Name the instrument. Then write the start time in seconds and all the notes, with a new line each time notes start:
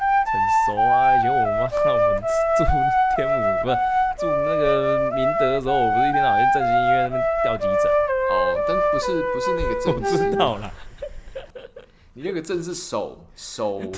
flute
0.00 G5
0.25 A5
0.76 G5
1.22 F#5
1.44 E5
1.71 D5
2.22 E5
2.67 F#5
3.16 E5
3.65 F#5
4.18 D5
5.10 E5
5.65 F#5
6.12 G5
6.59 F5
7.10 E5
7.60 D5
8.07 C5
8.55 D5
9.02 B4
10.00 G4